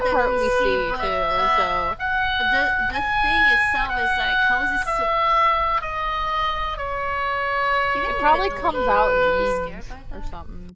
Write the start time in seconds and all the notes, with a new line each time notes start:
0.00 B4
0.98 E5
1.99 F#5
2.93 G#5
3.88 F#5
4.86 E5
5.81 D#5
6.77 C#5
8.73 B4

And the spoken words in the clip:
part that part we we see, but, too. uh, so but the the thing itself is like, how is it? Sup- Even it probably comes leaned, out would and you be scared by or something.